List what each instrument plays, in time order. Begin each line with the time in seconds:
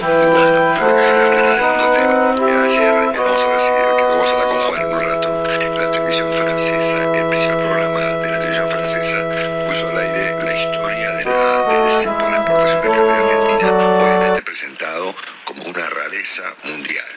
0.00 bassoon E3, trombone E4, saxophone B4, clarinet G5
0.78 bassoon A3, saxophone C5, clarinet F#5
1.55 bassoon B3, trombone D#4, saxophone B4
1.95 bassoon C4
2.36 trombone E4, saxophone G4, clarinet E5
2.76 saxophone A4
3.11 bassoon B3, trombone F#4, saxophone B4, clarinet D#5
4.72 bassoon E3, trombone G#4, clarinet E5
11.23 bassoon B3, trombone F#4, clarinet D#5
11.65 bassoon A3
12.03 bassoon G#3, trombone E4, clarinet E5
12.45 bassoon E3
12.82 bassoon A3, saxophone A4, clarinet C#5
13.18 bassoon G#3
13.60 bassoon F#3, trombone F#4, clarinet D5